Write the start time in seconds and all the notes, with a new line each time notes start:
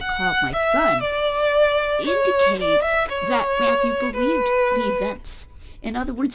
0.00 F#5
0.52 E5
1.00 D5
2.05 C#5
2.60 D5
2.82 E5
3.09 C#5
4.13 B4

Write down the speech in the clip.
called my son, indicates that Matthew believed the events. In other words,